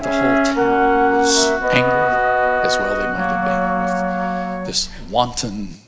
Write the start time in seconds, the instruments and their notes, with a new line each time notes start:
0.00 bassoon C#4, clarinet C#4, oboe G#4, flute E5
0.54 bassoon A#3, oboe F#4, flute F#5
1.34 flute E5
1.59 clarinet B3, bassoon B3, flute D#5
2.11 bassoon B2
3.15 bassoon F#3, clarinet A#3, flute C#5